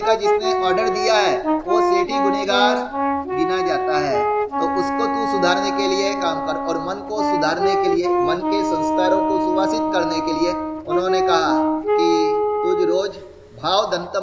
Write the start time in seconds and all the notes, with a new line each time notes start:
0.00 A4
0.22 G#4
0.39 F#4
1.41 D#4
1.65 F4
2.05 C#4
2.47 B3
2.88 C#4
3.25 F#4
4.09 G#4
4.46 C#4
7.13 D4
7.57 G4
7.99 F4
8.37 D#4
10.85 F4
11.03 F#4
11.43 D#4
11.83 G#4